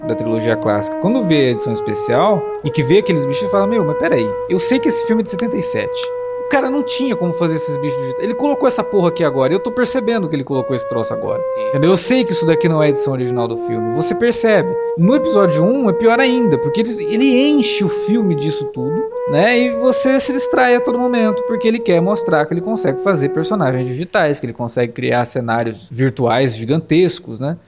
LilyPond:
\new Staff \with { instrumentName = "horn" } { \time 4/4 \tempo 4 = 80 dis'2 gis'4. ais'8 | b'2 ais'4 b'4~ | b'1~ | b'2 cis''4 c''4 |
ais'4 gis'8 fis'8 f'4 ais'4 | c''4 ais'4. gis'4.~ | gis'4 a'8 b'8 cis''4 b'4~ | b'4 ais'4 fis'2 | }